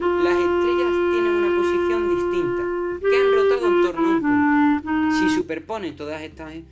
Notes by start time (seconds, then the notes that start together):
0.00 F4
3.01 G4
3.59 F4
3.92 E4
4.20 D4
4.83 D#4